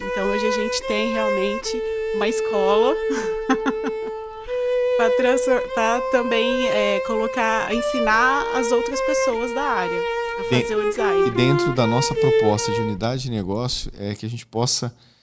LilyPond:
\new Staff \with { instrumentName = "violin" } { \time 4/4 \tempo 4 = 148 b'2 c''2 | a'1~ | a'2. b'4~ | b'2 c''2~ |
c''2. d''4 | ais'2 c''4 ais'4~ | ais'2~ ais'8 gis'8 g'4 | f'4 ais'4 a'4 ais'4 | }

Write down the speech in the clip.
Então hoje a gente tem realmente uma escola para também é, colocar, ensinar as outras pessoas da área a fazer de, o design. E dentro da nossa proposta de unidade de negócio é que a gente possa